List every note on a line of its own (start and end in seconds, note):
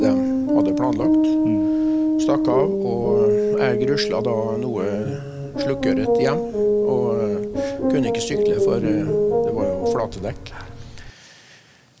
0.00 0.47 C4
0.47 0.97 D4
1.00 2.50 D#4
2.50 3.01 G3
3.03 5.04 G#3
5.04 5.54 C#3
5.55 5.80 C#4
5.80 6.04 C4
6.04 6.52 A#3
6.52 7.53 G#3
7.54 7.79 C#4
7.82 8.05 C4
8.05 8.30 A#3
8.31 8.56 G#3
8.56 8.80 G3
8.80 9.05 D#3
9.06 9.30 G#3
9.30 9.56 A#3
9.57 9.81 C#4
9.81 10.06 A#3